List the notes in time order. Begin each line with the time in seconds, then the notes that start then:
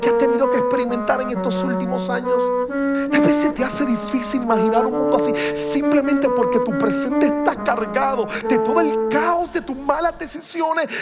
0.00 A#3
0.40 B3
0.88 G#3
1.33 F#3
2.22 B3
2.68 C#4
3.08 D4
3.57 G#3
4.45 A3
4.89 D3
5.80 D4
6.01 C#4
6.24 B3
6.67 C#4
7.08 D4
7.56 G#3
8.41 A3